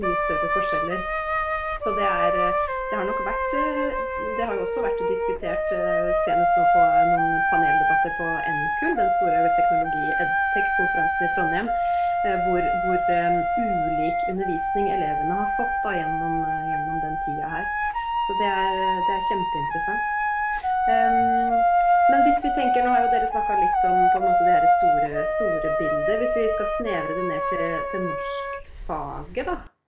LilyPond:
\new Staff \with { instrumentName = "flute" } { \time 4/4 \tempo 4 = 67 d''4 dis''4 d''4 c''4~ | c''4 ais'4 dis''4 f''4 | g''4 gis''4 f''4 g''4~ | g''4 f''2. |
g''2.~ g''8 gis''8 | ais''2 gis''4 fis''4 | f''4 fis''4 gis''8 fis''8 f''4 | dis''2 cis''2 | }